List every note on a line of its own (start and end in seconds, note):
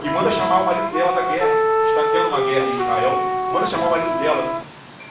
0.00 0.92 E4
0.92 1.38 F#4
1.39 2.32 A4
2.33 2.78 G4
2.78 3.70 F#4
3.71 4.63 E4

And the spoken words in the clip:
E manda chamar o marido dela da guerra. Está tendo uma guerra em Israel. Manda chamar o marido dela.